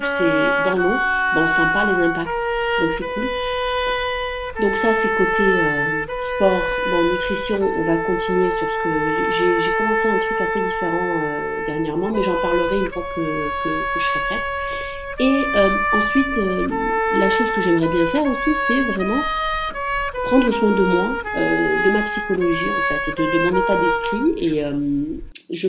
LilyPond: \new Staff \with { instrumentName = "oboe" } { \time 4/4 \tempo 4 = 79 cis'4 fis'2 ais'4 | b'2 a'2 | b'2 a'2~ | a'1 |
b'4 cis''2. | d''2 a'4. b'8 | cis''4 dis''4 cis''8 b'8 ais'4 | gis'4. cis''4 c''8 ais'4 | }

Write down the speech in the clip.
que c'est dans l'eau ben, on sent pas les impacts. Donc c'est cool. Donc ça c'est côté euh, sport. Bon nutrition on va continuer sur ce que j'ai commencé un truc assez différent euh, dernièrement mais j'en parlerai une fois que, que, que je serai prête. Et ensuite la chose que j'aimerais bien faire aussi c'est vraiment prendre soin de moi, euh, de ma psychologie en fait, de, mon état d'esprit. Et euh, je